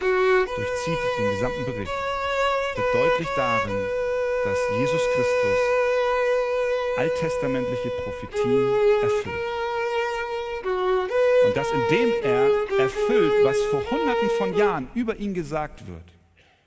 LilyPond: \new Staff \with { instrumentName = "violin" } { \time 4/4 \tempo 4 = 130 fis'4 b'2. | cis''2 b'4 cis''4 | b'1~ | b'1~ |
b'2 gis'2 | ais'2. fis'4 | b'4 ais'4. gis'4 g'8 | gis'2 ais'4. gis'8 | }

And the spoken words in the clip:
durchzieht den gesamten Bericht, wird deutlich darin, dass Jesus Christus alttestamentliche Prophetien erfüllt. Und dass indem er erfüllt, was vor Hunderten von Jahren über ihn gesagt wird,